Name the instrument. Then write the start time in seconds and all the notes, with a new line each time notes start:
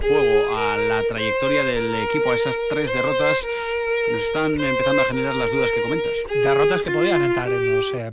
violin
0.01 G#4
0.55 A#4
1.16 C5
1.74 A#4
2.86 C5
3.42 A#4
4.58 C5
5.11 A#4
6.28 G#4
6.86 F4
7.45 G4